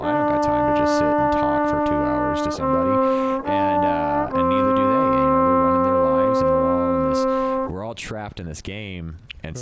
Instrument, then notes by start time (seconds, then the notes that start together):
trombone
0.02 D4
2.58 C4
3.43 D4
4.28 C4